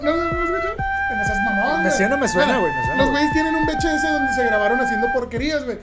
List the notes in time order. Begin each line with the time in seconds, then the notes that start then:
0.02 E5
0.76 G5
2.22 A5
3.71 G5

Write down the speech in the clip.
¿No, no, no lo escuchas? No seas mamón, Me suena, me suena, Bueno, güey, Los güey. güeyes tienen un VHS donde se grabaron haciendo porquerías, güey.